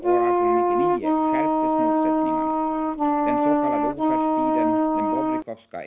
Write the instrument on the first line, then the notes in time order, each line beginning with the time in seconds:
saxophone
0.00 F4
0.99 D#4
2.96 D4
3.94 D#4